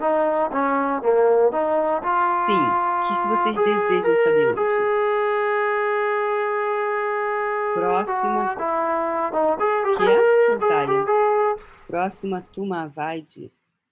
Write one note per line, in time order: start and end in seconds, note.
0.00 0.50 D#4
0.52 1.02 C#4
1.02 1.51 A#3
1.51 2.02 D#4
2.02 3.54 F4
3.55 4.03 G#4
4.03 4.54 A#4
4.56 8.07 G#4
8.07 8.57 F#4
8.58 9.32 E4
9.32 9.58 D#4
9.59 9.84 G#4
9.84 9.96 G4
9.98 10.06 G#4
10.06 10.56 A#4
10.60 10.85 G#4
10.87 11.06 G4
11.06 11.57 G#4